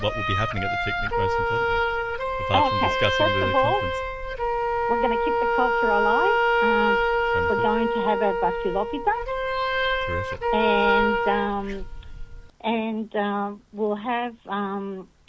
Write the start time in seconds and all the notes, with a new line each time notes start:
0.00 D#5
0.54 F5
1.11 A#4
2.19 C5
4.38 A#4
9.26 C5
10.41 A#4